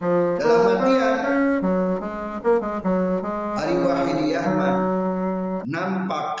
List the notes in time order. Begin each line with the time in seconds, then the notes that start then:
0.00 F3
0.42 A#3
0.78 C4
1.22 C#4
1.61 F#3
2.00 G#3
2.43 A#3
2.60 G#3
2.83 F#3
3.22 G#3
3.61 C#3
4.44 F#3